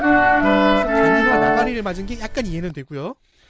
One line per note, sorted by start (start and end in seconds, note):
0.00 0.41 D4
0.00 0.85 D4
0.00 0.43 F#4
0.00 0.39 F#5
0.39 0.83 G3
0.39 0.85 B4
0.39 1.23 E5
0.84 1.26 A3
0.84 1.26 C#4
0.84 1.71 A4
1.26 1.71 D3
1.26 1.67 A3
1.26 1.69 F#5